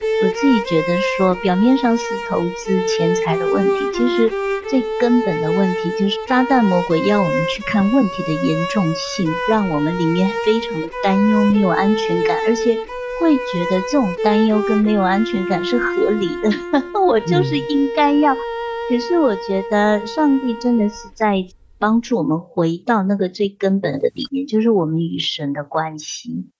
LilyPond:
\new Staff \with { instrumentName = "violin" } { \time 4/4 \tempo 4 = 91 a'8 ais'8 c''4 ais'2 | a'4 g'4 f'8 g'8 a'4~ | a'4. ais'4 c''4 cis''8~ | cis''2 b'8 ais'4.~ |
ais'8 b'4 a'2 b'8~ | b'4. a'8 g'8 f'4.~ | f'2 ais'2~ | ais'1 | }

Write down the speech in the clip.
我自己觉得说，表面上是投资钱财的问题，其实最根本的问题就是撒旦魔鬼要我们去看问题的严重性，让我们里面非常的担忧，没有安全感，而且。会觉得这种担忧跟没有安全感是合理的，我就是应该要。嗯、可是我觉得上帝真的是在帮助我们回到那个最根本的里面，就是我们与神的关系。